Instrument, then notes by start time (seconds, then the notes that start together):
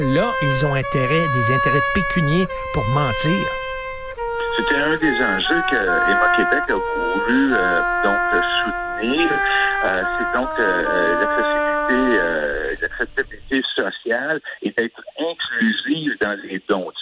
oboe
0.00 C5
0.81 C#5
2.48 C5
4.16 A#4
5.00 G#4
5.42 F#4
5.85 F4
6.67 A#4
7.48 F4
9.16 G4
10.00 F4
10.41 D#4
10.83 D4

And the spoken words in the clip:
là, ils ont intérêt, des intérêts pécuniers pour mentir. C'était un des enjeux que Emma Québec a voulu euh, donc soutenir. Euh, c'est donc euh, l'accessibilité, euh, l'acceptabilité sociale et d'être inclusive dans les dons de